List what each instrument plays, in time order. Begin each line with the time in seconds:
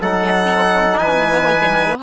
0.00 bassoon F#3, trombone D#4, trumpet A4, violin F#5
0.98 bassoon E3, trumpet B4, violin G#5